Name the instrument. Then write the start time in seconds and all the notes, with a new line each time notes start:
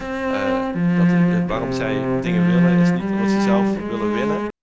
cello
0.00 C4
0.74 F3
1.51 C3
2.24 F3
2.99 G3
3.79 G#3